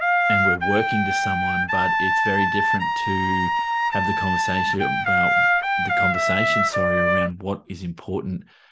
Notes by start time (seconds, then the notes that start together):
0.00 F5
0.60 G5
1.67 A5
2.79 A#5
3.91 A5
4.79 G5
5.05 F5
5.62 G5
5.89 F5
6.14 E5
6.72 D5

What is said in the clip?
and we're working to someone, but it's very different to have the conversation about the conversation, sorry, around what is important